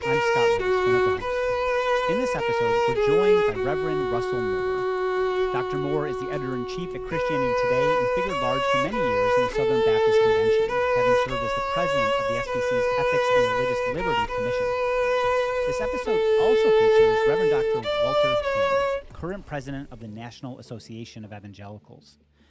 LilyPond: \new Staff \with { instrumentName = "violin" } { \time 4/4 \tempo 4 = 101 ais'4 fis'4 b'2 | ais'4 gis'4 fis'2~ | fis'1 | b'2 cis''4 b'4 |
a'2 b'4 cis''4~ | cis''4 b'2~ b'8 ais'8 | b'2. a'4~ | a'2 d''4 cis''4 | }